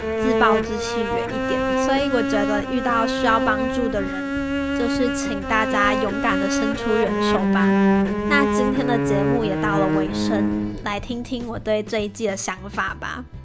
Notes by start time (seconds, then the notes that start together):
0.00 A3
0.64 A#3
1.30 C4
1.98 C#4
2.64 C4
3.95 C#4
5.42 C4
6.10 C#4
6.75 A#3
7.07 G#3
7.39 G3
8.09 G#3
8.75 C#3
9.41 D#3
10.08 G#2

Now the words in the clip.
自暴自弃远一点。所以我觉得遇到需要帮助的人，就是请大家勇敢的伸出援手吧。那今天的节目也到了尾声，来听听我对这一季的想法吧。